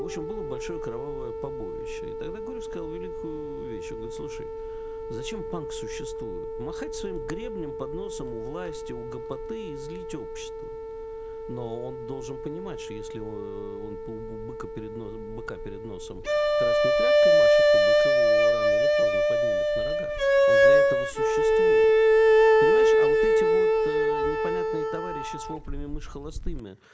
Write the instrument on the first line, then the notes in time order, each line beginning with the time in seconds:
violin
0.00 A4
16.25 D5
20.17 C#5
21.13 A4